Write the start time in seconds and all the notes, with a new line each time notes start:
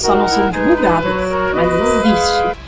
0.00 D#3 F#4 A#4 F#5
0.28 E4
0.50 G#3 D#4 G#4 B4
0.76 B4
1.02 F#3 F#4 C#5
1.29 A#4
1.52 B3 B4 D#5
1.78 A#3
2.03 G#3 G#4 F5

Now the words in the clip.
só não são divulgadas, mas existe.